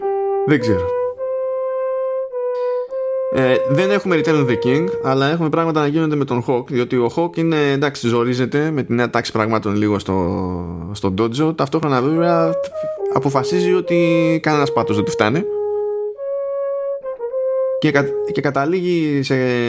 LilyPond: \new Staff \with { instrumentName = "horn" } { \time 4/4 \tempo 4 = 104 g'4 b'4 c''2 | b'4 c''2 ais'4~ | ais'4 gis'2.~ | gis'1~ |
gis'1~ | gis'4 cis''4 dis''8 g'8 gis'4 | c''4 ais'4. gis'4. | cis''4. c''16 ais'16 c''4 gis'4 | }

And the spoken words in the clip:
Δεν ξέρω ε, δεν έχουμε Return of the King αλλά έχουμε πράγματα να γίνονται με τον Hawk διότι ο Hawk είναι εντάξει ζορίζεται με την νέα τάξη πραγμάτων λίγο στο, στο dojo. Ταυτόχρονα βέβαια αποφασίζει ότι κανένας πάτος δεν του φτάνει. Και, και καταλήγει σε